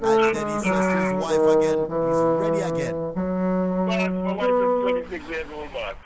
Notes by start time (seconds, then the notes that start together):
0.00 A3
0.32 G#3
0.63 F#3
1.26 D#3
1.88 E3
3.14 F#3
4.38 B3